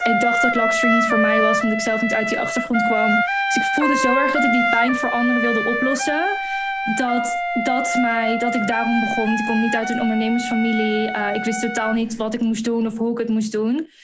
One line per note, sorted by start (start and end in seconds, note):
0.00 0.55 F5
0.55 1.09 E5
1.09 1.60 D5
1.60 2.69 E5
2.73 3.27 F5
3.27 3.81 G5
3.81 4.34 C5
4.34 4.88 F5
4.88 5.97 D5
5.98 7.07 G5
7.07 8.71 F5
8.71 9.25 G5
9.25 9.80 G#5
9.81 12.00 F#5